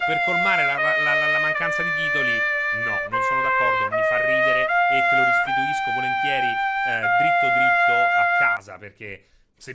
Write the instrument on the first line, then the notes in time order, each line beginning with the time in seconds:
trumpet
0.00 F5
0.77 D#5
1.53 D5
3.12 C5
3.91 D#5
4.68 F5
5.46 G5
7.01 F5